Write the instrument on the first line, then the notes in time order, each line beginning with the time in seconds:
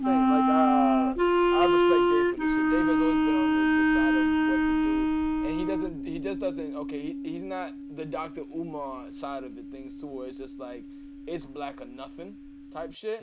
clarinet
0.00 C4
1.16 F4
2.37 D#4
5.88 C#4